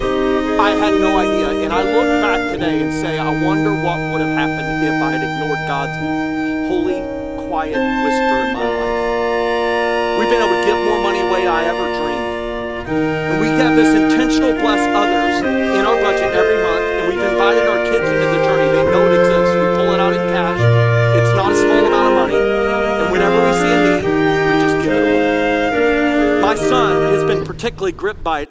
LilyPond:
<<
  \new Staff \with { instrumentName = "violin" } { \time 4/4 \tempo 4 = 70 dis''2 f''4 g''4~ | g''1~ | g''4 a''4 ais''2~ | ais''2. g''4~ |
g''4 f''4 dis''2 | d''4 c''2. | d''4 ais'4 dis''4 f''4 | g''4 f''2 dis''4 | }
  \new Staff \with { instrumentName = "clarinet" } { \time 4/4 g'8 gis'8 ais'2.~ | ais'1~ | ais'4 c''4 d''2~ | d''2. ais'4~ |
ais'2 c''2 | ais'2 a'2 | ais'4 f'4 ais'4 gis'4 | g'4 c''4 ais'8 gis'8 g'4 | }
  \new Staff \with { instrumentName = "cello" } { \time 4/4 dis'2 d'4 dis'4~ | dis'1~ | dis'2 f'2~ | f'2. dis'4~ |
dis'4 f'4 g'4 f'4~ | f'4 g'4 f'2~ | f'4 d'8 c'8 ais4 c'8 d'8 | dis'2 d'4 ais4 | }
  \new Staff \with { instrumentName = "tuba" } { \time 4/4 c'4 g4 ais4 dis4~ | dis2. dis'4 | cis'4 c'4 ais2~ | ais2. dis4 |
dis'4 d'4 c'8 ais8 a4 | ais4 dis4 f2 | ais,4 gis4 g4 f4 | dis4 gis4 ais4 dis4 | }
>>